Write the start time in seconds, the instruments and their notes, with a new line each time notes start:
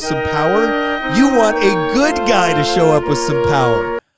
0.00 bassoon D#4, clarinet A#4, oboe D#5, flute G5
0.50 bassoon D4
0.99 bassoon C4, clarinet D#4
1.50 bassoon A#3, oboe C#5
1.99 bassoon A3, clarinet F4, oboe C5, flute F5
3.01 bassoon A#3, oboe A#4, flute C#5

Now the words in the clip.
some power, you want a good guy to show up with some power.